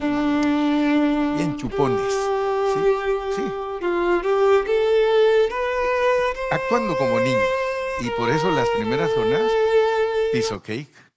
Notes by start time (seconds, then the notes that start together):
0.00 D4
1.71 G4
3.81 F4
4.23 G4
4.66 A4
5.49 B4
6.34 C5
8.04 A#4
8.83 A4